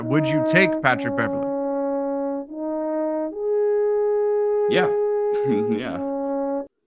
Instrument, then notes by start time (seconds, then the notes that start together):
horn
0.00 D#4
0.84 C#4
2.48 D#4
3.31 G#4
5.82 C#4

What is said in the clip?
Would you take Patrick Beverley? Yeah. yeah.